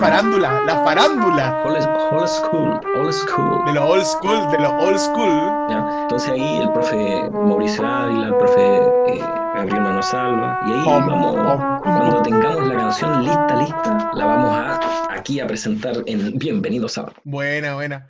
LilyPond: \new Staff \with { instrumentName = "trombone" } { \time 4/4 \tempo 4 = 127 dis'8 g'8 gis'8 d'8 g'8 f'8 dis'4~ | dis'2 g'4 f'4 | dis'4 d'2.~ | d'4. dis'2 gis8~ |
gis8 cis'4 b2 e'8~ | e'8 fis'2~ fis'8 e'8 d'8 | e'8 cis'8 d'4 a'8 g'8 fis'8 e'8 | d'4 e'4 d'4 e'4 | }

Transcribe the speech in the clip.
farándula, la farándula Old, old school, old school. de lo old school, de lo old school. ¿ya? Entonces ahí el profe Mauricio Ávila, el profe eh, Gabriel Manuel salva. Y ahí Pom, vamos, pom, pum, cuando pum. tengamos la canción lista, lista, la vamos a aquí a presentar en Bienvenidos a Buena, buena.